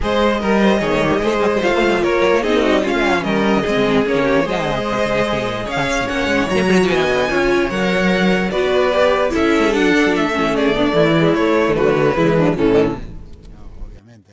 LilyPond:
<<
  \new Staff \with { instrumentName = "violin" } { \time 4/4 \tempo 4 = 148 dis''1 | f''4 cis''4 dis''4 f''4 | dis''2 cis''4 dis''4~ | dis''2 f''4 fis''4 |
ais''4 gis''2 fis''4~ | fis''4 d''2 e''4 | fis''4 e''4 d''2 | cis''4 b'2 a'4 | }
  \new Staff \with { instrumentName = "violin" } { \time 4/4 c''4 ais'8 c''8 cis''4 c''4~ | c''4 ais'4 gis'8 fis'8 f'4 | ais'4 gis'4. g'8 c''4~ | c''2 cis''2~ |
cis''4 dis''4 cis''2~ | cis''4 b'2 a'4~ | a'2 gis'8 d'8 e'4~ | e'4 fis'4 e'8 d'8 cis'4 | }
  \new Staff \with { instrumentName = "viola" } { \time 4/4 gis'4 ais'4 gis'8 g'8 gis'4 | f'2 dis'4 cis'4~ | cis'4 c'4 cis'4 gis'4~ | gis'2. cis'4 |
fis'2 f'4 ais'4~ | ais'4 fis'4 g'4 e'4 | d'4. cis'4 b8 a8 gis8 | a2 gis4 e4 | }
  \new Staff \with { instrumentName = "cello" } { \time 4/4 gis4 g4 dis4 gis4 | a4 ais4 c'4 cis'4 | g4 gis4 ais4 gis4~ | gis2 cis'4 ais8 gis8 |
fis4 b4 cis'4 fis4~ | fis4 b2 cis'4 | d'4 a2 e4 | a4 d4 e4 a,4 | }
>>